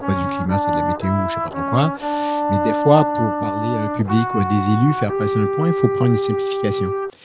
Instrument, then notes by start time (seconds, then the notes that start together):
trombone
0.00 C#4
0.48 D4
0.99 E4
1.51 C#4
2.00 D4
4.08 F#4
5.08 G4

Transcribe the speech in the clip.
pas du climat, c'est de la météo, je sais pas trop quoi. Mais des fois, pour parler à un public ou à des élus, faire passer un point, il faut prendre une simplification.